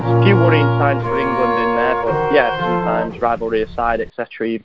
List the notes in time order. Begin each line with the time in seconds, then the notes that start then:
0.00 A#2 C#4 F4 A#4
1.02 A#3 F4 A#4 C#5
2.06 D#3 F#4 C5
2.58 F3 F4 A4
2.83 D#4